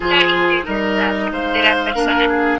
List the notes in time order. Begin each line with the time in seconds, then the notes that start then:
0.00 F3 F4 G#4 C5
0.62 G3 D#4 A#4 D#5
1.31 G#3 C5 F5
1.94 A#3 D4 A#4
2.28 G#4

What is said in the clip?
la interioridad de la persona.